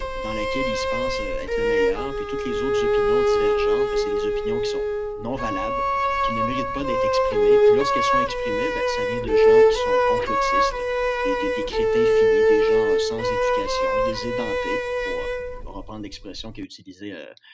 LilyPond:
\new Staff \with { instrumentName = "viola" } { \time 4/4 \tempo 4 = 123 c''2. ais'4 | gis'1~ | gis'2. cis''4~ | cis''2 c''4 gis'4 |
cis''4 b'2 a'4 | b'4 cis''4 b'2 | a'2. b'4 | c''4 b'2. | }